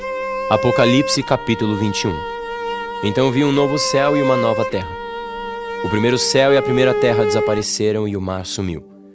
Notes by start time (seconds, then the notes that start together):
0.00 C5
1.19 A#4
3.53 C5
4.72 A#4
6.47 G#4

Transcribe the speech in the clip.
Apocalipse capítulo 21 Então vi um novo céu e uma nova terra. O primeiro céu e a primeira terra desapareceram e o mar sumiu.